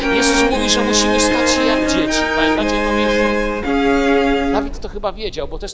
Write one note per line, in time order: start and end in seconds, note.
0.00 0.52 A#3
0.00 0.52 C#4
0.00 0.53 A#4
0.00 0.50 G5
0.50 1.30 G#3
0.50 3.62 D#4
0.50 2.08 C5
0.50 2.05 G#5
1.33 1.54 A#3
1.54 1.80 C4
1.85 2.05 C#4
2.05 2.57 D#4
2.05 2.60 A#4
2.05 2.59 G5
2.59 3.62 G#3
2.59 3.64 C5
2.59 3.62 G#5
3.62 4.66 C#4
3.62 4.69 C#4
3.62 4.68 G#4
3.62 4.66 F5